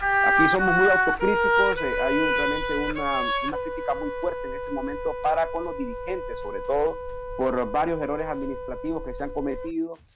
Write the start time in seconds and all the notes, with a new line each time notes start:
0.00 G4
0.57 F#4
1.20 A#4
1.75 B4
2.94 C#5
3.52 B4